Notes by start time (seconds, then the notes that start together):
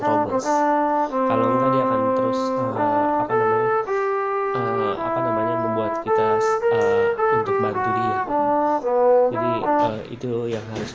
0.00 D4
0.28 C4
0.42 D4
1.09 C4
2.76 D4
3.29 A4
3.86 G4
4.96 E4
6.06 A4
6.61 A#4
7.17 A4
7.45 G4
7.73 F#4
8.27 D4
8.81 B3
9.33 E4
9.64 D4